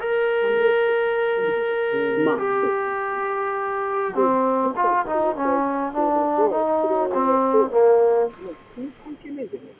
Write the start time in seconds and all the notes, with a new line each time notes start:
0.00 A#4
2.38 G4
4.14 C4
4.76 F4
5.05 D#4
5.35 C#4
5.92 D4
6.50 D#4
7.14 C4
7.70 A#3